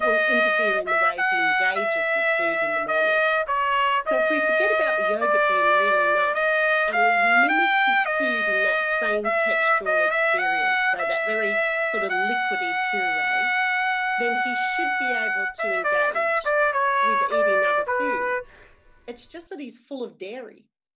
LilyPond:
\new Staff \with { instrumentName = "trumpet" } { \time 4/4 \tempo 4 = 104 dis''4. e''8 fis''4 e''4~ | e''4 dis''4 cis''4 dis''4~ | dis''4 d''2 dis''4 | f''4 g''4 dis''2 |
e''4 dis''8 e''8 fis''4 e''4~ | e''4 fis''2.~ | fis''2. e''8 d''8 | e''8 d''8 cis''4 d''4 b'4 | }